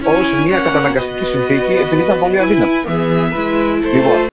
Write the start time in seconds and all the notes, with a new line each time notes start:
0.00 C#4 E4 C#5 G#5
0.49 A#3 C#4 F#5
0.95 B3 F#4 B4 D#5
2.37 E4 G#5
2.86 E3 B3 G#4 E5
3.31 G#3 E4 B4
3.82 A3 A4 C5
4.04 F4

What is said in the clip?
ως μια καταναγκαστική συνθήκη, επειδή ήταν πολύ αδύναμη τότε. Λοιπόν,